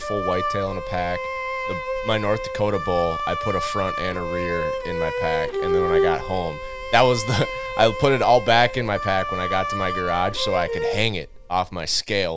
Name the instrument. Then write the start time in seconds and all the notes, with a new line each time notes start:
viola
0.00 D5
0.66 C5
2.74 D5
4.13 C5
4.81 B4
5.51 G4
6.17 C5
8.94 D5
10.35 C5
10.66 A#4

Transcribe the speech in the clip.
full whitetail in a pack. The my North Dakota bull, I put a front and a rear in my pack. And then when I got home, that was the I put it all back in my pack when I got to my garage so I could hang it off my scale,